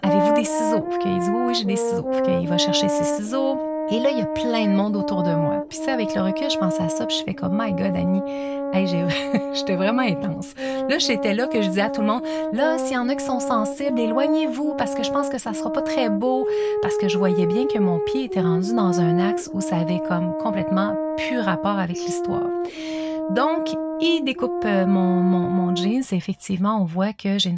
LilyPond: \new Staff \with { instrumentName = "horn" } { \time 4/4 \tempo 4 = 74 d'8 dis'8 f'4 ais8 c'8 d'4 | dis'2 d'4 dis'4~ | dis'4 cis'2.~ | cis'4 c'8 cis'8 dis'8 cis'8 dis'8 c'8 |
cis'4 dis'4 cis'4 dis'4 | gis'2~ gis'8 fis'8 f'4 | dis'2. f'4 | dis'2 f'2 | }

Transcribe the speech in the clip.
Avez-vous des ciseaux? Il dit, oui, oui, j'ai des ciseaux. Il va chercher ses ciseaux. Et là, il y a plein de monde autour de moi. Puis ça, avec le recul, je pense à ça, puis je fais comme, my God, Annie, hey, j'étais vraiment intense. Là, j'étais là que je disais à tout le monde, là, s'il y en a qui sont sensibles, éloignez-vous, parce que je pense que ça sera pas très beau, parce que je voyais bien que mon pied était rendu dans un axe où ça avait comme complètement plus rapport avec l'histoire. Donc, il découpe euh, mon, mon, mon jeans et effectivement, on voit que j'ai une